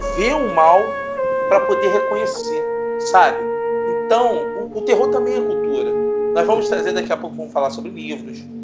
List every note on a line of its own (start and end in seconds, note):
0.00 1.16 C#5
1.16 2.34 C5
2.35 4.71 A#4
4.71 7.06 G#4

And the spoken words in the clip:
ver o mal para poder reconhecer, sabe? Então, o, o terror também é cultura. Nós vamos trazer daqui a pouco, vamos falar sobre livros,